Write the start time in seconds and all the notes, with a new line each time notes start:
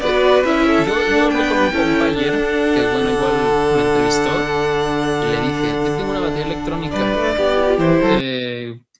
0.00 B3 F#4 B4 D5
0.43 C#4 E4 E5
0.67 A4
0.86 D4 F#5
1.29 B3 B4 G5
1.72 C#4 E4 A4
2.13 D4 F#5
3.04 D3
6.90 G3 B4 D5
7.14 A3
7.36 B3 G4
7.55 E4
7.67 F4
7.77 E3 E4 C5
8.01 F#3 A4